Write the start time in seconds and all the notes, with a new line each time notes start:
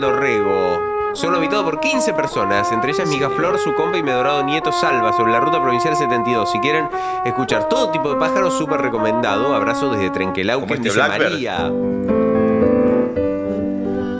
0.00 G#4
1.16 C#4
1.74 D#4
2.32 F4
2.88 G4
3.47 G#4
4.05 F#4
4.62 F4
6.91 F#4
7.51 D#4
8.07 C4
8.64 C#4
8.96 D#4
9.25 C#4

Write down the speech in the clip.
Dorrego. Solo habitado por 15 personas, entre ellas Miga Flor, su compa y mi dorado nieto Salva, sobre la ruta provincial 72. Si quieren escuchar todo tipo de pájaros, súper recomendado. Abrazo desde Trenquelauquen, Como este dice. María.